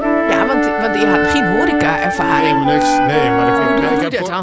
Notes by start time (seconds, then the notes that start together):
0.00 D4 E4 A4 E5
0.24 C#4
0.49 D4 F#5
0.97 D3
1.67 D4
1.91 G5
2.13 C#4 E4 A5
2.63 B3 D4 B4 G5
3.10 A#3 C#4 C#5 F#5
3.56 E5
3.84 F#5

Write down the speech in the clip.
ja, want, want je had geen Nee, horeca-ervaring. helemaal niks. Nee, maar ik, ik, Hoe hoe heb je dat gewoon- dan?